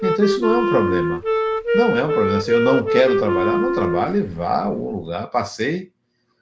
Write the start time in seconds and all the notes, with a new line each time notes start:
0.00 A4
0.19 G4
0.39 F4
1.22 A4
1.64 A#4
2.05 A4
2.45 A#4
2.84 A4
3.03 G4
3.24 F4